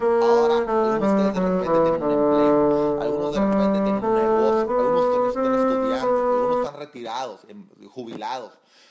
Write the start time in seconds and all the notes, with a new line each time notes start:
0.00 A#3
0.66 A3
0.99 G3
1.34 F#3
1.64 E3
1.99 D3
3.34 G3
4.01 A3
4.66 B3
5.34 C4
5.99 B3